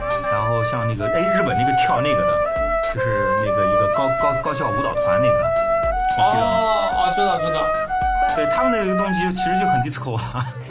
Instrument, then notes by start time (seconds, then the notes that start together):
flute
0.00 D5
0.99 E5
1.47 F#5
1.96 D5
2.45 E5
2.96 C5
3.45 D5
3.93 E5
4.44 C#5
4.94 D5
5.42 E5
5.91 F#5
6.40 E5
6.89 F#5
7.37 D#5
7.87 F#5
8.35 E5
8.84 D#5
9.05 G#5
9.36 F#5